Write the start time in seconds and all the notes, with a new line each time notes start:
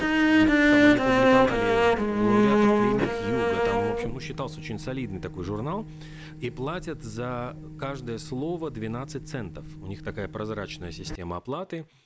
0.00 D#4
0.47 D4
0.97 C4
1.48 A#3
1.96 G#3
3.04 A#3
4.03 D#3